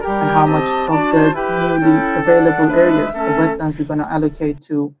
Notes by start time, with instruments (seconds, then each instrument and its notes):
0.00 clarinet G4, oboe A#4, flute G5
0.07 bassoon G3
0.45 bassoon C4, oboe D#5, flute A5
0.91 bassoon D4, clarinet F#4, oboe D5
1.15 oboe C5
1.32 bassoon E4, clarinet G4, oboe B4, flute G5
1.81 bassoon C#4, clarinet E4, oboe A4
2.23 clarinet D4, bassoon D4, flute F#5
2.68 bassoon G#3, oboe B4, flute E5
3.12 bassoon A3, clarinet C#4, oboe A4